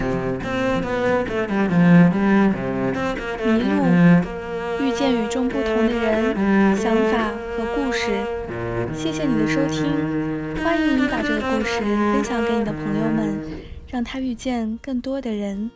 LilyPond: \new Staff \with { instrumentName = "cello" } { \time 4/4 \tempo 4 = 142 c4 c'4 b4 a8 g8 | f4 g4 c4 c'8 ais8 | a8 g8 f4 ais2~ | ais4 a4 ais8 a8 g4 |
a4 ais2. | ais,4 dis2.~ | dis4 dis'4 d'16 dis'16 d'8 c'8 ais8 | gis4 ais4 dis2 | }